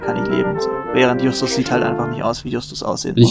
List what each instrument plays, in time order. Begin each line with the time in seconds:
0.00 tuba G3, trombone D4, horn G4, trumpet A#4
0.29 trombone E4
0.40 trombone D4
0.54 tuba A3, trombone C4, trumpet A4
0.83 tuba A#3, trombone D4, horn F4
1.08 trombone G3, tuba C4, trumpet G4
1.38 trombone C4, horn E4
1.48 trombone A#3
1.63 tuba D3, trombone A3, horn F4, trumpet F4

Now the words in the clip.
kann ich leben. So, während Justus sieht halt einfach nicht aus, wie Justus aussehen Wenn muss.